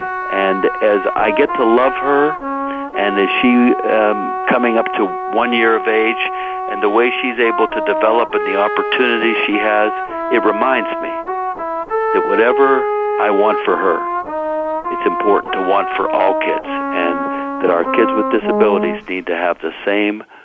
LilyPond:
\new Staff \with { instrumentName = "trombone" } { \time 4/4 \tempo 4 = 101 fis'2 dis'8 f'8 fis'4 | cis'4 fis'2.~ | fis'1~ | fis'8 f'8 dis'4 gis'2 |
fis'4 e'2 fis'8 e'8 | a'4 gis'2 f'4 | dis'4 f'4 fis'4 dis'4 | cis'2 c'4 gis4 | }